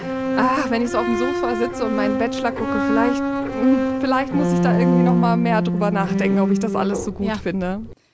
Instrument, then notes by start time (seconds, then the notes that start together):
double bass
0.00 C4
0.84 F4
1.70 C4
2.60 C#4
3.47 C4
4.31 F3
6.06 G3